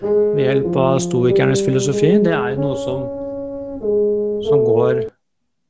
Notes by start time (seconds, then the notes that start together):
0.02 G#3
0.64 F3
1.28 G3
1.91 G#3
2.55 C#4
3.81 G#3
4.44 A3